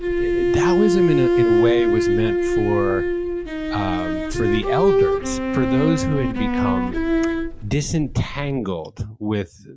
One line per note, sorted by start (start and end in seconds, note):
0.00 3.45 F4
3.45 4.32 D#4
4.33 4.62 F4
4.63 5.20 G4
5.21 6.34 C4
6.34 6.92 B3
6.93 7.51 E4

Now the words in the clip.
Taoism in a, in a way was meant for um, for the elders, for those who had become disentangled with